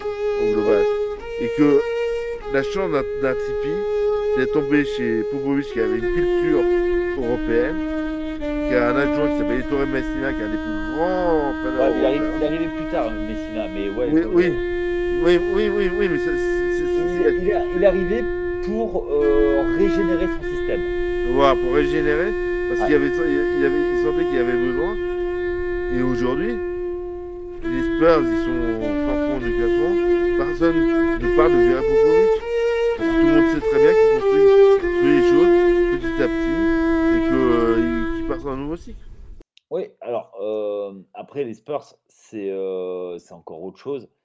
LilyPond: \new Staff \with { instrumentName = "viola" } { \time 4/4 \tempo 4 = 50 gis'4 ais'4 gis'2~ | gis'8. fis'16 f'4 dis'4 d'4 | dis'1 | f'1 |
e'4 f'2.~ | f'2. e'4 | d'8 f'4 e'8 f'8 a'8 ais'8 e'8 | a'8 g'8 f'4 e'2 | }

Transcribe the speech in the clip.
au global. Et que la chance d'un Tipeee, c'est d'être tombé chez Popovic qui avait une culture européenne, qui a un adjoint qui s'appelle Ettore Messina, qui est un des plus grands entraîneurs. il, arrive, il, arrivait plus tard, Messina, mais ouais. Oui, oui, oui, oui, oui, mais il, il, est, arrivé pour euh, régénérer son système. Voilà, pour régénérer, parce qu'il avait, il avait, il sentait qu'il avait besoin. Et aujourd'hui, les Spurs, ils sont au fin fond du classement. Personne ne parle de Vera Popovic. Parce que tout le monde sait très bien qu'il construit, les choses petit à petit et qu'il euh, part sur un nouveau cycle. Oui, alors euh, après les Spurs, c'est euh, encore autre chose.